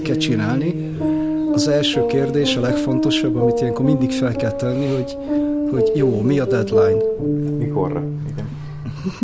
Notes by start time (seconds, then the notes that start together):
0.00 D#3
0.99 D#4
1.46 D4
1.93 A#3
2.42 C4
2.67 D4
2.87 D#4
3.37 A#3
3.82 C4
4.33 C#4
5.27 D4
5.75 A3
5.97 G3
6.23 F#3
6.45 G3
6.70 A3
7.19 D3